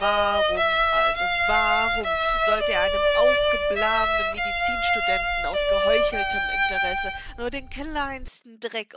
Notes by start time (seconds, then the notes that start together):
0.00 D#5
0.57 E5
1.15 F5
2.03 E5
2.60 D5
3.75 E5
4.36 F5
5.53 D5
6.11 G5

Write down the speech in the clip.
Warum also, warum sollte er einem aufgeblasenen Medizinstudenten aus geheucheltem Interesse nur den kleinsten Dreck